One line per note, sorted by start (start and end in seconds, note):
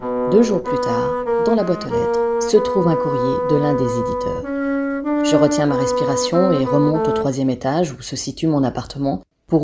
0.00 0.61 B2
0.64 1.25 B3
1.25 1.56 A#3
1.56 1.88 G#3
1.89 2.52 A#3
2.53 4.42 B3
4.42 5.03 C#4
5.03 5.66 D4
5.66 6.30 B3
6.32 6.63 C4
6.63 6.92 B3
6.92 7.23 A3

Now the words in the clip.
deux jours plus tard, dans la boîte aux lettres, se trouve un courrier de l'un des éditeurs. Je retiens ma respiration et remonte au troisième étage où se situe mon appartement pour